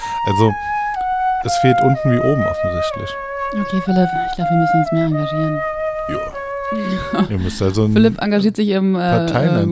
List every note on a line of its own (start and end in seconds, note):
0.00 0.48 A#5
0.48 0.94 G#5
0.94 1.43 F#5
1.45 1.94 F5
1.94 2.91 D#5
2.91 3.86 C#5
3.86 4.35 F#5
4.39 4.84 F5
4.84 5.09 E5
5.10 6.32 D#5
6.32 7.29 C#5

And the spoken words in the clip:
Also es fehlt unten wie oben offensichtlich. Okay, Philipp, ich glaube, wir müssen uns mehr engagieren. Ja. Ihr müsst also Philipp engagiert sich im äh, eintreten.